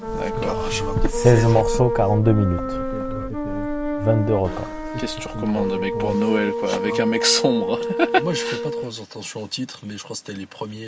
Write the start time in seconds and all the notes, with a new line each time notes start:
0.00 A3
1.11 A#3
2.21 C4
3.31 D4
4.42 D#4
5.53 A#3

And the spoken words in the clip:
D'accord. Ah, H22. 16 morceaux, 42 minutes. Quel est ton préféré 22 records. Qu'est-ce que tu recommandes, mec, pour Noël, quoi Avec un mec sombre? Moi, je fais pas trop attention au titre, mais je crois que c'était les premiers